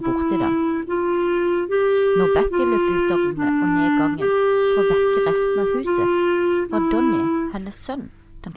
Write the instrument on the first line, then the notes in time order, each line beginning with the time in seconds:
clarinet
0.00 E4
0.86 F4
1.67 G4
2.50 F4
3.34 D4
4.18 G4
5.83 F4
6.68 E4